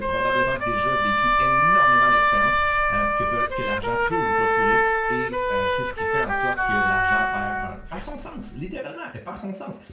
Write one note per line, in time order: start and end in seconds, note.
0.00 0.60 C5
0.60 3.50 D5
3.50 3.80 C5
3.82 4.10 A#4
4.10 5.32 A4
5.32 5.93 B4
5.96 6.27 A4
6.27 6.56 G4
6.56 7.78 F#4